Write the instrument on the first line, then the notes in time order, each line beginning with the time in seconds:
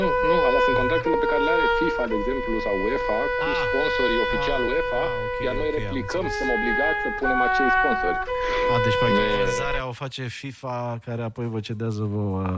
oboe
0.00 B4
1.03 A#4
2.09 B4
6.21 G#4
7.22 F#4
8.27 B4